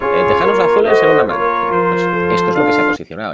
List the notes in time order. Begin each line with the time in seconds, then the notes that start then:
0.00 C#4 F4 G#4 C#5
0.42 A#3 A#4
0.84 A3 F#4 C5 D#5
1.28 A#3 F4 A#4 C#5
1.70 F3 C5
2.12 A4
2.54 D4 F5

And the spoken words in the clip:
Eh, tejanos azules, segunda mano. Bueno, pues esto es lo que se ha posicionado.